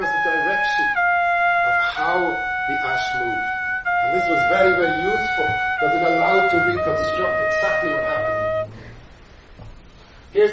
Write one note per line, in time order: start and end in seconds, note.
0.00 0.95 G#5
0.95 1.92 F5
1.95 3.84 F#5
3.84 4.81 F5
4.81 5.78 F#5
5.78 6.74 F5
6.75 8.69 D#5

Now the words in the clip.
us a direction of how the ash moved. And this was very, very useful because it allowed to reconstruct exactly what happened. Here's